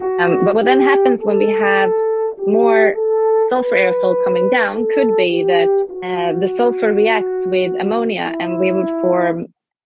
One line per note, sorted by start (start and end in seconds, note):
0.00 0.58 F#4
0.59 1.18 G4
1.19 2.36 A4
2.37 2.94 G4
2.94 3.52 A4
3.53 4.71 B4
4.72 5.28 A4
5.28 5.87 G4
5.89 8.21 F#4
8.21 9.39 E4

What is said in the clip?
Um, but what then happens when we have more sulfur aerosol coming down could be that uh, the sulfur reacts with ammonia and we would form